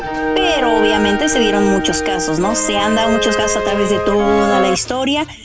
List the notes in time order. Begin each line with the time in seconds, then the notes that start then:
0.00 D#3 D#4 A#4 G5
2.39 G#3 C5 D#5
3.00 G#4
4.17 C#4 C#5 F5
4.47 C4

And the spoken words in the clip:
pero obviamente se dieron muchos casos, ¿no? Se han dado muchos casos a través de toda la historia,